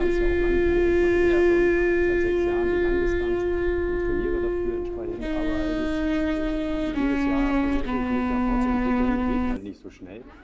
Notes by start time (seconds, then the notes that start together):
0.00 F4
5.20 D#4
6.94 C#4
7.85 B3